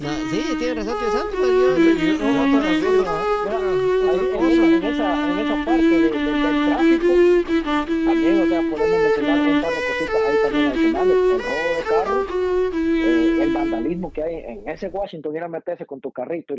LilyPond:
\new Staff \with { instrumentName = "viola" } { \time 4/4 \tempo 4 = 137 dis'2 gis'4 fis'4 | e'8 dis'8 cis'4 dis'8 fis'8 gis'4 | fis'2 e'4 d'4~ | d'4 e'4 d'4. e'8 |
f'4 e'8 d'8 e'2 | a'4 d'4 b'4 a'4 | d'8 e'8 fis'4 b'4 a'8 g'8 | fis'4 e'2. | }